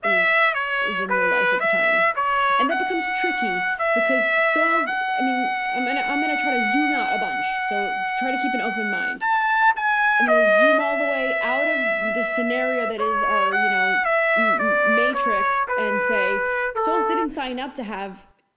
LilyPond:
\new Staff \with { instrumentName = "trumpet" } { \time 4/4 \tempo 4 = 111 e''4 cis''4 b'4 e''4 | cis''4 fis''2 e''4~ | e''4 fis''2.~ | fis''1~ |
fis''4 a''4 gis''4 dis''4 | e''1 | cis''4 fis''4 e''4 d''4 | cis''4 b'2 a'4 | }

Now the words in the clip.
is is in your life at the time. And that becomes tricky because souls i mean i'm gonna i'm gonna try to zoom out a bunch. So try to keep an open mind. I'm gonna zoom all the way out of the scenario that is our you know matrix and say souls didn't sign up to have